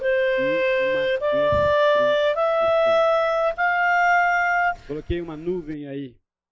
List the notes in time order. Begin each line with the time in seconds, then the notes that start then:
0.00 C5
1.20 D5
2.35 E5
3.56 F5